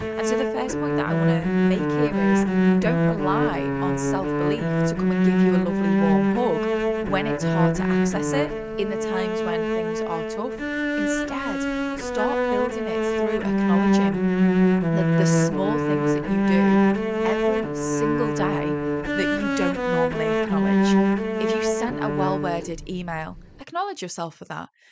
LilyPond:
\new Staff \with { instrumentName = "cello" } { \time 4/4 \tempo 4 = 85 a4 d8 e8 fis8 d8 g8 fis8 | e8 d8 cis4 d8 e8 fis4 | g4 a4 d8 e8 fis8 d8 | a2. d'4 |
cis'4 b4 a4 g4 | fis4 e4 d4 g4 | a4 d2 d'8 cis'8 | b8 a8 g4 a4 d4 | }